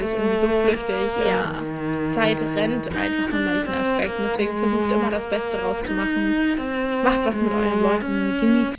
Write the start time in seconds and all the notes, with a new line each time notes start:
0.00 A3
0.74 A#3
1.44 D#3
2.93 D#4
3.31 D4
3.66 C4
4.05 A#3
4.38 G#3
5.11 A#3
5.86 D#4
6.57 C4
7.32 G#3
8.01 C#4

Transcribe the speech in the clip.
ist irgendwie so flüchtig. Ja. Die Zeit rennt einfach an manchen Aspekten, deswegen versucht immer das Beste rauszumachen. Macht was mit euren Leuten, genießt